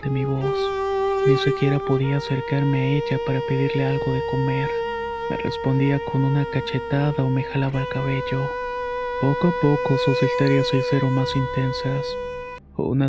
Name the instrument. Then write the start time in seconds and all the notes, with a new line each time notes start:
violin
0.00 G#4
0.40 G4
2.01 A#4
7.73 B4